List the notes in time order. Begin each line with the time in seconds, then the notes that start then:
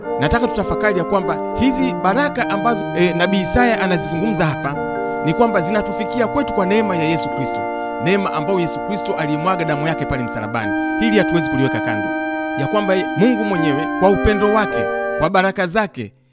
0.00 A#3 D4 A#4 F5
0.59 G#3 C4
1.18 G3 D4
1.76 F3
2.34 D#3 D#4 G5
2.96 F3
3.52 G3
4.13 D#3
4.67 D4
4.73 A#3 F5
10.60 D#4 G5
13.53 D4 F4
14.10 C4 G4 D#5
14.70 A#3 D5